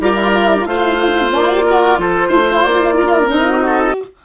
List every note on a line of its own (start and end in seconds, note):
0.00 0.65 G3
0.00 0.66 G4
0.00 0.67 A#4
0.00 0.65 D5
0.65 1.31 A3
0.65 3.28 F4
0.65 1.65 C5
0.65 1.31 F5
1.34 1.97 A#3
1.34 1.99 D5
1.65 1.98 A#4
1.97 2.30 F3
1.97 2.28 A4
1.97 2.61 C5
2.28 2.63 A3
2.28 2.94 C5
2.61 3.30 A#3
2.61 3.27 D5
2.96 3.62 A#4
3.28 3.94 C4
3.28 3.94 D#4
3.28 3.94 D#5
3.66 3.94 A4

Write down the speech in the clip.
sehen aber, Burgstaller, jetzt weiter. Ich schaue es in der Wiederholung.